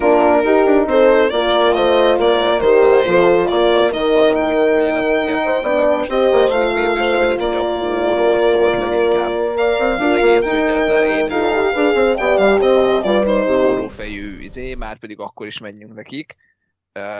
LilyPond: <<
  \new Staff \with { instrumentName = "violin" } { \time 4/4 \tempo 4 = 138 ais'2 c''4 d''4 | dis''4 d''4 c''2 | d''4 dis''4 g''2~ | g''2 dis''4 f''4~ |
f''4 d''2.~ | d''2 f''2 | g''2 f''2 | g''8 f''8 dis''4 d''8 c''4. | }
  \new Staff \with { instrumentName = "horn" } { \time 4/4 f'4 g'4 a'4 ais'4 | c''4 ais'2 a'4 | ais'1~ | ais'8 c''8 d''4 c''4. ais'8 |
c''4 ais'2.~ | ais'2 d''4 ais'4~ | ais'2 a'4 b'8 c''8 | d''4 c''4 b'4 g'4 | }
  \new Staff \with { instrumentName = "horn" } { \time 4/4 d'4 dis'2 f'4~ | f'2 g'4 f'4~ | f'4 dis'2.~ | dis'4 d'4 g'4 f'4~ |
f'1~ | f'2 ais'4 f'4 | dis'2 f'8 g'8 gis'4 | g'2 f'8 dis'4. | }
  \new Staff \with { instrumentName = "bassoon" } { \time 4/4 ais4 dis'8 d'8 c'4 ais4 | a4 ais4 dis4 f4 | ais4 dis2. | dis'4 b4 c'8 ais8 a4~ |
a4 ais2.~ | ais2~ ais8 c'8 d'8 ais8 | dis'4 dis4 dis'4 d'8 c'8 | b8 g8 c'4 g4 c4 | }
>>